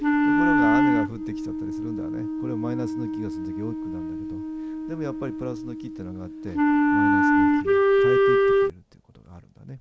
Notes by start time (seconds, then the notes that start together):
0.00 D4
1.07 D#4
6.54 D4
7.64 G4